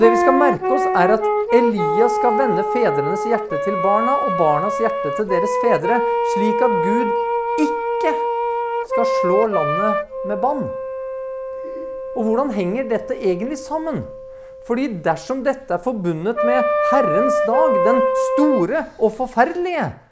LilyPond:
\new Staff \with { instrumentName = "saxophone" } { \time 4/4 \tempo 4 = 103 f'4 fis'4 gis'8 ais'8 gis'4~ | gis'2 cis''2~ | cis''4 b'4 ais'2~ | ais'2.~ ais'16 c''8.~ |
c''16 d''4 c''2~ c''8.~ | c''1~ | c''1 | d''2 c''2 | }